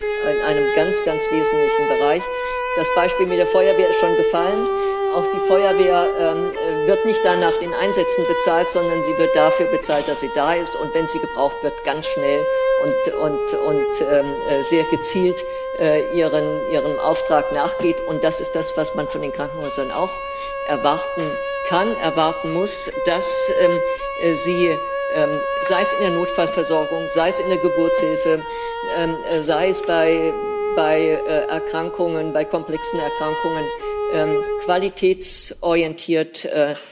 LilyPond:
\new Staff \with { instrumentName = "violin" } { \time 4/4 \tempo 4 = 55 gis'4 a'4 b'4 a'4 | g'2 a'4 b'4 | c''4 ais'2 c''4 | gis'4 ais'4 c''2~ |
c''2 cis''2~ | cis''4 c''4 cis''2~ | cis''4 c''4 ais'4 gis'4~ | gis'2 ais'4 gis'4 | }